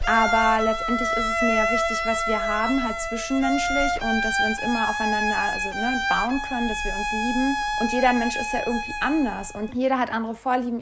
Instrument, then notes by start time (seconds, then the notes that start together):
violin
0.03 F5
0.58 E5
3.41 F5
4.00 G5
4.57 G#5
5.71 G5
6.29 G#5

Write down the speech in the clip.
Aber letztendlich ist es mir ja wichtig, was wir haben, halt zwischenmenschlich und dass wir uns immer aufeinander, also ne, bauen können, dass wir uns lieben. Und jeder Mensch ist ja irgendwie anders und jeder hat andere Vorlieben.